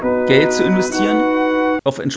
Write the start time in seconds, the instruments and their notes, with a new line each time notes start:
0.00 tuba B3, trombone D#4, horn F#4, trumpet B4
0.89 tuba D#4, trombone F#4, horn B4, trumpet F#5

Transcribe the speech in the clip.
Geld zu investieren auf,